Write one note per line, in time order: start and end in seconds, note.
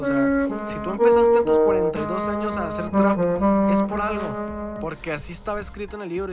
0.00 0.48 C#4
0.48 0.97 G#3
0.97 1.44 A#3
1.44 1.92 D#3
1.93 2.91 G#3
2.91 3.16 G3
3.16 3.39 F3
3.39 3.88 G3
3.88 4.86 G#3